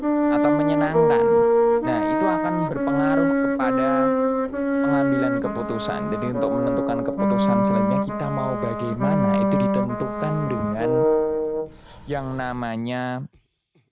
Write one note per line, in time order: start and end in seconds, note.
0.00 0.90 D4
0.92 1.81 A#3
1.81 2.70 D#4
2.74 3.58 C#4
3.58 4.48 C4
4.51 5.41 C#4
5.43 6.31 G#3
6.31 7.16 C#3
7.16 8.06 G3
8.06 8.96 G#3
8.99 9.87 G3
9.87 10.76 G#3
10.77 11.66 D#3